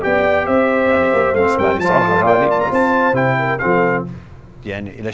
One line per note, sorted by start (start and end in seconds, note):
0.00 0.47 B3
0.00 1.35 G4
0.00 0.46 D5
0.00 0.46 G5
0.46 1.13 C4
0.46 1.54 C5
0.46 1.35 E5
1.13 1.33 A#3
1.33 1.55 A3
1.33 1.81 C4
1.33 1.57 F5
1.54 1.78 G3
1.54 1.77 A#4
1.54 1.79 G5
1.78 2.23 F3
1.78 3.13 F4
1.78 2.03 C5
1.78 2.24 A5
2.05 2.25 A4
2.24 2.69 A#3
2.24 2.70 D5
2.24 2.48 G5
2.50 2.60 A5
2.60 2.71 A#5
2.70 3.12 C4
2.70 3.37 C5
2.70 3.15 A5
3.12 3.57 C3
3.12 3.58 E4
3.12 3.58 G5
3.39 3.61 A#4
3.58 4.09 F3
3.58 4.06 C4
3.58 4.07 A4
3.58 4.03 F5